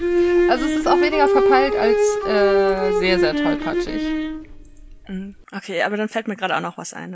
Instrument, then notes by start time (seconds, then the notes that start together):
viola
0.00 F4
0.55 D#4
0.85 F4
1.11 G4
1.65 G#4
2.20 G4
2.76 G#4
3.06 F4
3.31 D4
3.59 D#4
3.72 F4
3.86 D#4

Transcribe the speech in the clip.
Also es ist auch weniger verpeilt als äh, sehr, sehr tollpatschig. Mhm. Okay, aber dann fällt mir gerade auch noch was ein.